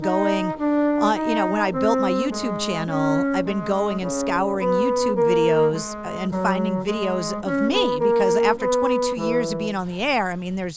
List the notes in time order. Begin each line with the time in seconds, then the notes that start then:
0.00 D#4
0.58 D4
1.14 D#4
1.72 C4
2.29 G#3
2.86 C#4
3.45 G#3
4.00 C#3
4.58 B3
5.15 A#3
5.71 G#3
6.31 F#3
6.85 G#3
7.45 C#4
7.71 B3
7.98 A#3
8.58 B3
9.16 E3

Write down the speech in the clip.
going uh, you know, when I built my YouTube channel, I've been going and scouring YouTube videos uh, and finding videos of me because after 22 years of being on the air, I mean, there's